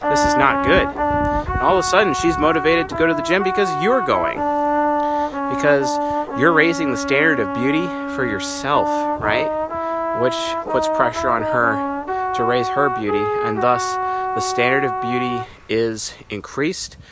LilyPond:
\new Staff \with { instrumentName = "trombone" } { \time 4/4 \tempo 4 = 124 d'4 cis'4 d'4 fis'4~ | fis'2 e'4 fis'4~ | fis'8 e'8 d'2 cis'4 | d'4 cis'2.~ |
cis'2 d'4 dis'4 | e'2 dis'4 e'8 dis'8 | cis'4 fis'2 gis'4 | fis'1 | }